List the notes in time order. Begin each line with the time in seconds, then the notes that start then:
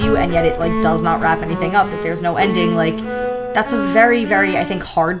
0.00 C#4
0.31 B3
0.61 A3
1.20 G#3
1.50 F#3
1.81 G#3
2.44 A3
3.03 B3
3.63 C#4
4.24 D4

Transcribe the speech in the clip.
you and yet it like does not wrap anything up. If there's no ending like that's a very very i think hard